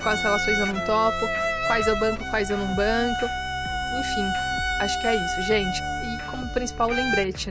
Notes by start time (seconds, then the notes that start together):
0.00 F#5
0.74 E5
2.19 F#5
6.89 G5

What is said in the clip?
quais relações eu não topo, quais eu banco, quais eu não banco. Enfim, acho que é isso, gente. E como principal lembrete,